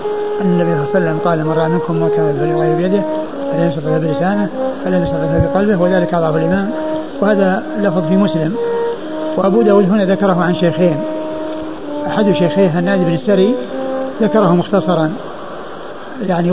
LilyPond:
\new Staff \with { instrumentName = "horn" } { \time 4/4 \tempo 4 = 127 gis'2. ais'4 | gis'4 f'4 dis'4 cis'4 | c'8 cis'8 dis'8 c'8 cis'2 | dis'4 cis'4 dis'4 cis'4 |
dis'2 ais'4 dis'4 | f'4 dis'2.~ | dis'4 d'2 c'4 | b4 c'4 d'4 dis'4 | }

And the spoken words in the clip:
أن النبي صلى الله عليه وسلم قال من رأى منكم ما كان فليغير بيده فلم يستطع بلسانه فلم يستطع بقلبه وذلك أضعف الإيمان. وهذا لفظ في مسلم. وأبو داود هنا ذكره عن شيخين. أحد شيخيه النادي بن السري ذكره مختصرا. يعني